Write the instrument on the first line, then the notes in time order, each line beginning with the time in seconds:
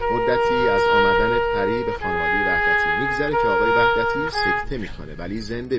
oboe
0.00 A#4
2.00 G#4
3.31 A#4
4.32 G#4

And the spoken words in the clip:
مدتی از آمدن پری به خانواده وحدتی میگذره که آقای وحدتی سکته می‌کنه ولی زنده